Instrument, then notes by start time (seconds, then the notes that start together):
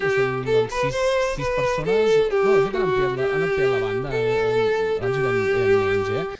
violin
0.00 G4
0.45 A4
0.70 B4
0.91 C5
1.38 B4
1.85 A4
2.30 G4
2.73 F#4
3.17 G4
4.11 A4
5.00 G4